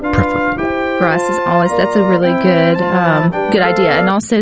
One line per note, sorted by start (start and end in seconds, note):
0.00 0.55 D4
0.00 0.57 F4
0.00 0.55 B4
0.00 0.57 F5
0.57 1.09 E4
0.57 1.12 G4
0.57 1.68 C5
0.57 1.11 G5
1.09 1.64 F4
1.09 2.23 F4
1.09 1.64 A5
1.64 2.24 A#3
1.64 2.22 D5
1.64 2.19 A#5
2.22 2.78 C4
2.22 2.78 E4
2.22 3.32 C5
2.22 2.74 G5
2.74 3.33 F3
2.74 3.02 F4
2.74 3.29 A5
3.02 3.30 E4
3.31 3.61 G3
3.31 3.59 D4
3.31 3.60 B4
3.31 3.57 G5
3.57 3.88 A3
3.57 4.11 A4
3.57 3.86 C5
3.57 4.11 F5
3.86 4.11 B3
3.86 4.11 D5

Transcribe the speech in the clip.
preferable grass is always that's a really good um, good idea. And also